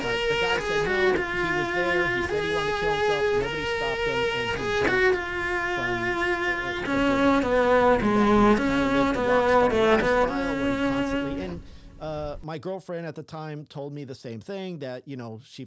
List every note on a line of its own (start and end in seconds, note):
0.00 0.57 A#4
0.58 0.86 G#4
0.86 1.14 F#4
1.16 2.29 F4
2.29 3.41 G#4
3.41 4.56 A#4
4.57 4.85 G#4
4.88 5.13 F#4
5.13 6.84 F4
6.85 7.42 C#4
7.42 7.99 B3
8.01 8.57 G#3
8.57 9.14 C#4
9.15 9.71 B3
9.71 9.99 A3
10.00 10.28 B3
10.28 11.42 C#4